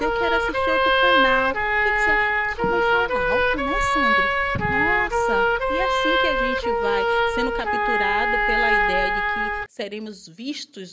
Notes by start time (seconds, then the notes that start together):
0.00 A#4
0.53 C5
1.54 G#4
2.57 A#4
3.09 B4
3.56 C#5
4.59 G#4
5.10 A#4
5.59 C5
6.62 A#4
7.65 G#4